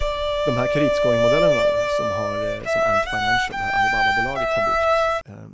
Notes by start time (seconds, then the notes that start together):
0.00 D5
2.65 E5
3.06 F#5
3.51 G5
4.35 E5